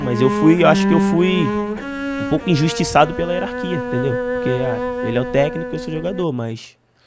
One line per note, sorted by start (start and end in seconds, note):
0.00 0.58 G#3
0.59 1.17 G3
1.17 1.76 G#3
1.81 2.39 C#4
2.39 2.97 A#3
2.97 6.23 B3